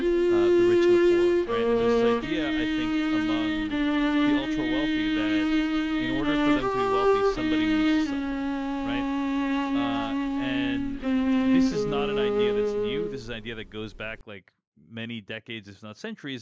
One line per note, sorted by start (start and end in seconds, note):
0.00 1.46 F4
1.47 2.20 A#3
2.22 3.69 D#4
3.70 4.41 D4
4.41 6.23 D#4
6.23 6.60 D4
6.60 7.33 G4
7.36 8.06 D#4
8.06 10.98 C#4
11.02 11.71 C4
11.71 13.17 G#3